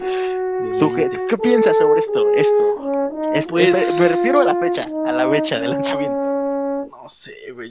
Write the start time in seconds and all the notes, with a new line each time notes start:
0.00 F#4
1.38 A4
2.07 G#4
2.76 C#4
3.09 D#4
3.44 F4
4.82 D#4
5.50 C#4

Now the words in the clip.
¿Tú qué, piensas sobre esto? Esto. Es- Pues- es- me refiero a la fecha, a la fecha de lanzamiento. No sé, güey.